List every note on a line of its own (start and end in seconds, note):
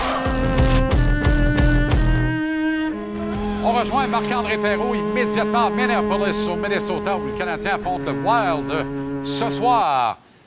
0.00 0.95 C4
0.95 1.94 D4
1.95 2.92 D#4
2.92 7.83 G#3
7.85 9.82 C#3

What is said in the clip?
On rejoint Marc-André Perrault immédiatement à Minneapolis, au Minnesota, où le Canadien affronte le Wild ce soir.